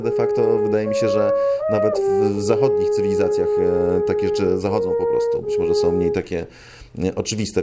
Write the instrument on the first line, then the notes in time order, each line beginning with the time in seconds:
horn
0.00 G#4
0.83 C#5
1.59 D#5
1.94 G4
2.34 G#4
4.66 A#4
5.42 G#4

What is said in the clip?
de facto wydaje mi się, że nawet w zachodnich cywilizacjach e, takie rzeczy zachodzą po prostu. Być może są mniej takie e, oczywiste,